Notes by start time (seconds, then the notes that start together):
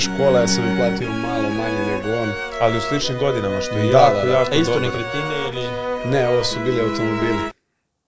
0.00 F#3 C#4 A#4 F#5
1.01 C#4 E4 C#5 G#5
1.52 B3
2.00 A#3 F#4 F#5
2.51 E5
3.01 B3 B4 D#5
4.04 E5
4.51 C#5 F#5
5.03 A#3
5.52 B3 B4 D#5
6.01 A#3
6.48 G#3 E4 E5
6.99 A#4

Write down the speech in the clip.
škola, ja sam mi platio malo manje nego on. Ali u sličnim godinama, što je da, jako, da, da. jako dobro. A isto dobro. nekretnine ili? Ne, ovo su bili automobili.